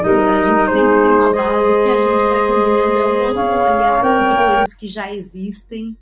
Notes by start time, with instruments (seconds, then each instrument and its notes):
0.00 tuba G3, clarinet D#4, saxophone A#4, flute D#5
0.66 tuba G#3, saxophone G#4, flute C5
1.32 clarinet G#4, saxophone C5, flute D#5
3.34 tuba C#4, saxophone C#5, flute F5
4.00 tuba C4, clarinet A#4, flute G5
4.36 tuba A#3